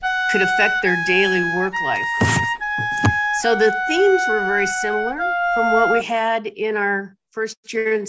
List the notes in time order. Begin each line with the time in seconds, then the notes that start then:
0.02 F#5
0.83 G#5
1.71 A#5
2.59 G#5
3.42 F#5
5.17 F5